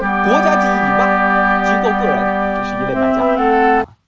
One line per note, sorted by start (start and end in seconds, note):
0.00 2.91 G3
0.00 2.91 B3
0.00 3.37 G4
0.00 2.92 D5
2.91 3.84 C4
2.91 3.15 C4
2.91 3.36 E5
3.16 3.38 B3
3.36 3.84 A3
3.36 3.84 A4
3.36 3.82 F#5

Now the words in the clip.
国家级以外机构、个人，这是一类买家啊。